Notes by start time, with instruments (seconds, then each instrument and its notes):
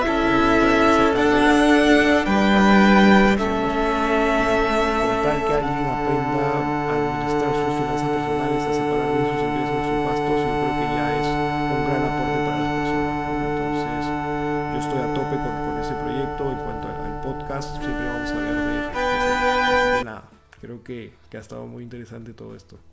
0.00 viola E4, violin E5
0.06 cello C#4, violin A4
1.15 viola D4, cello D4, violin F#5
2.25 cello G3, violin B4 G5
3.37 cello A3, viola C#4, violin A4 E5
5.57 cello D3, viola D4, violin F#5
17.81 cello D4
18.93 cello B3, violin B4 G5